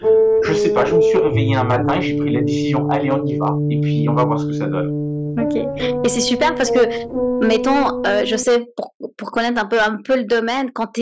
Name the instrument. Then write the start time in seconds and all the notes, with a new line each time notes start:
tuba
0.02 A3
0.44 G#3
0.89 A3
1.31 A2
1.77 D3
5.37 D4
5.56 C#4
5.79 B3
6.65 A#3
7.13 B3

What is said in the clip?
je sais pas, je me suis réveillé un matin et j'ai pris la décision, allez on y va et puis on va voir ce que ça donne. Ok. Et c'est super parce que mettons, euh, je sais pour, pour connaître un peu un peu le domaine, quand tu